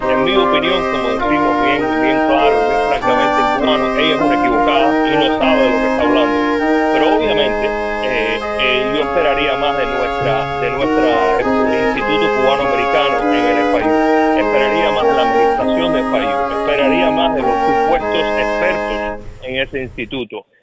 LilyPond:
<<
  \new Staff \with { instrumentName = "flute" } { \time 4/4 \tempo 4 = 100 c''8 d''8 dis''4 f''4 g''4 | f''4 g''4 dis''4 f''4 | g''4 gis''2 g''4 | gis''2 dis''4 f''4~ |
f''2 fis''4 gis''4~ | gis''4 f''2 g''4 | gis''4 g''4 dis''4 f''8 dis''8 | gis''4 g''4 gis''2 | }
  \new Staff \with { instrumentName = "viola" } { \time 4/4 g'4 c''4 ais'2 | c''4 d''4 c''4. ais'8~ | ais'4 c''4 ais'2 | c''2. cis''4~ |
cis''2 ais'4 gis'8 ais'8 | c''4 cis''4 b'4 ais'4 | c''4 ais'4 gis'2~ | gis'4 ais'4 c''2 | }
  \new Staff \with { instrumentName = "trombone" } { \time 4/4 dis'8 f'8 g'4 f'4 dis'4~ | dis'4 d'4 g'4 f'4 | dis'8 d'16 dis'4~ dis'16 f'4 dis'4~ | dis'2 gis'2~ |
gis'2 fis'8 f'8 dis'4 | gis'2. dis'4~ | dis'4 cis'4 dis'4 cis'4 | dis'4 cis'4 dis'2 | }
  \new Staff \with { instrumentName = "tuba" } { \time 4/4 c'2 d'4 dis'4 | a4 b4 c'4 d'4 | dis'4 c'4 d'4 dis'4 | gis2. cis'4~ |
cis'4 cis4 dis'8 cis'8 c'4 | gis4 cis'4 d'4 dis'4 | gis4 ais4 c'4 cis'4 | c'4 ais4 gis2 | }
>>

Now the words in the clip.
en mi opinión, como decimos bien bien claro y bien francamente en cubano, ella es una equivocada y no sabe de lo que está hablando. Pero obviamente eh, eh, yo esperaría más de nuestra de nuestra Instituto Cubano Americano en el FIU. Esperaría más de la administración de FIU. Esperaría más de los supuestos expertos en ese instituto.